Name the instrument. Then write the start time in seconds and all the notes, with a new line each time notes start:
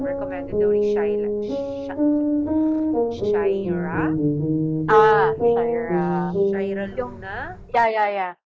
tuba
0.00 C#4
0.51 G#3
1.48 C#4
1.96 D4
2.46 D#4
2.93 A#3
3.20 G#3
3.41 G3
3.64 F3
3.94 D#3
4.16 D3
4.39 D#3
4.88 A3
5.39 A#3
5.88 F3
6.33 G3